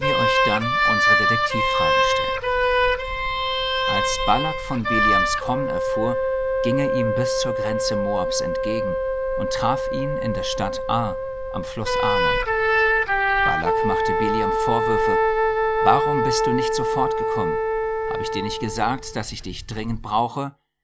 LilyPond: \new Staff \with { instrumentName = "oboe" } { \time 4/4 \tempo 4 = 100 c''4 d''4. c''4. | b'4 c''2. | d''4 c''2.~ | c''1~ |
c''2.~ c''8. b'16~ | b'8. a'4 g'4 a'4~ a'16~ | a'1~ | a'1 | }